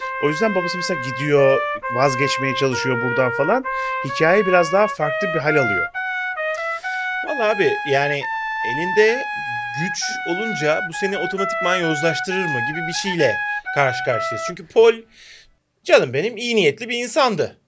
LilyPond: \new Staff \with { instrumentName = "trumpet" } { \time 4/4 \tempo 4 = 132 c''2. d''4 | c''2 ais'2 | c''4 cis''2 dis''4 | f''4 fis''4 dis''8 e''8 fis''4 |
gis''2 a''2 | gis''2 fis''2 | gis''8 fis''8 e''4 fis''4 gis''4 | fis''8 gis''16 a''16 gis''4 fis''4 e''4 | }